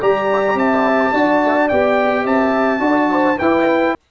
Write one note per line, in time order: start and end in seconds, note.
0.00 0.54 G3
0.00 1.13 G4
0.00 0.57 D5
0.00 0.58 A#5
0.54 1.10 C4
0.54 1.12 E5
0.54 1.68 A5
1.12 1.69 D4
1.12 1.70 F#4
1.12 2.24 D5
1.68 2.24 B3
1.68 2.79 G4
1.68 2.25 G5
2.24 2.79 C4
2.24 2.81 E5
2.24 3.38 A5
2.79 3.35 D4
2.79 3.36 F#4
2.79 3.10 D5
3.11 3.38 C5
3.38 3.95 E4
3.38 3.95 B4
3.38 3.95 G5